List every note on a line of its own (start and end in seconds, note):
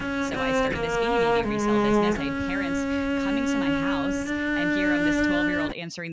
0.00 0.32 C#4
0.34 0.70 C4
0.73 1.44 A#3
1.44 2.15 G#3
2.16 4.26 C#4
4.26 5.69 D4